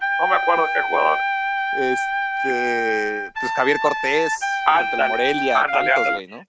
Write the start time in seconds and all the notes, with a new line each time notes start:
0.00 G5
3.35 A5
4.41 G5
5.67 F5